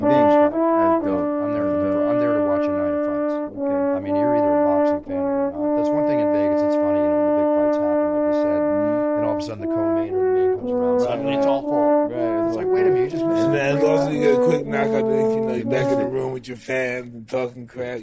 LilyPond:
\new Staff \with { instrumentName = "horn" } { \time 4/4 \tempo 4 = 119 d'4 e'4 d'2~ | d'2. cis'4 | d'2 cis'4 d'4~ | d'1~ |
d'2. e'4 | fis'4 b4 cis'4 d'4 | e'4 fis'4 e'4 cis'4 | b4 a2 cis'4 | }